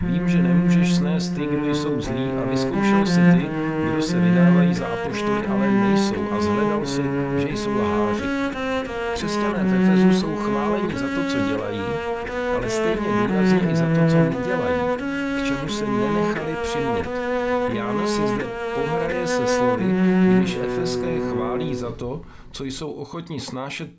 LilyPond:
\new Staff \with { instrumentName = "cello" } { \time 4/4 \tempo 4 = 88 f2 d4 c4 | g8 f8 dis4 f4 ais8 gis8 | g4 gis4 cis4 gis4 | cis'8 c'8 ais8 gis8 fis4 gis4 |
cis'4 ais4 b8 a8 gis8 fis8 | e4 b4 cis'4 gis4 | ais4 b4 gis4 ais4 | b4 fis4 b,2 | }